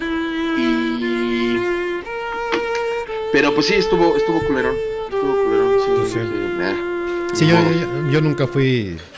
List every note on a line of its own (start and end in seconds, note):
0.00 1.00 E4
1.00 2.02 F4
2.04 3.06 A#4
3.06 5.10 A4
5.10 6.11 G4
6.11 8.65 F4